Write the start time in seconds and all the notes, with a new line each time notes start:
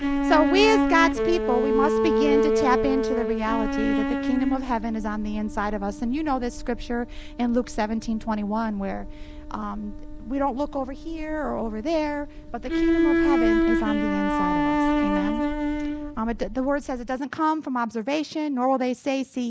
0.00 C#4
1.15 A3
3.47 C#4
4.62 D4
12.70 E4
13.84 D4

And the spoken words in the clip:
So, we as God's people, we must begin to tap into the reality that the kingdom of heaven is on the inside of us. And you know this scripture in Luke 17 21, where um, we don't look over here or over there, but the kingdom of heaven is on the inside of us. Amen. Um, it, the word says it doesn't come from observation, nor will they say, see